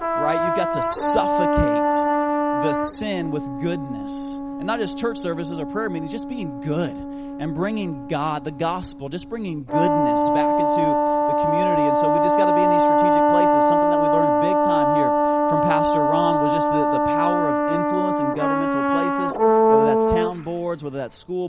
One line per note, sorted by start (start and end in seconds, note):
0.00 0.97 E4
0.98 2.90 D4
2.90 9.68 C#4
9.68 18.37 D4
18.37 19.34 C#4
19.35 20.32 A3